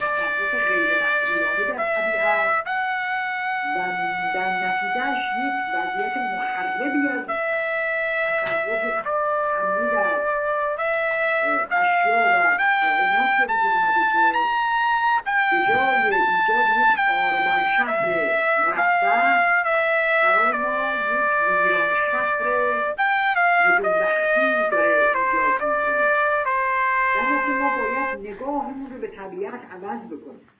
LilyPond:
\new Staff \with { instrumentName = "trumpet" } { \time 4/4 \tempo 4 = 68 d''2 e''4 fis''4~ | fis''1~ | fis''16 e''2 d''4.~ d''16~ | d''16 e''4 f''4 g''4 a''8.~ |
a''16 ais''4 g''4 a''4 g''8.~ | g''16 e''4 f''4 e''4 d''8.~ | d''2 g''8 f''8 dis''4 | d''8 c''8 d''4 c''2 | }